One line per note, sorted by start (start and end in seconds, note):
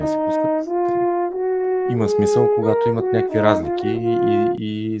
0.00 0.66 D#4
0.66 1.31 F4
1.31 1.97 F#4
1.97 2.62 G#4
2.62 2.95 A#4
2.97 3.29 F#4
3.29 3.62 D#4
3.63 3.78 F4
3.78 3.94 F#4
3.95 4.58 F4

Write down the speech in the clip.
да се пускат. Има смисъл, когато имат някакви разлики и, и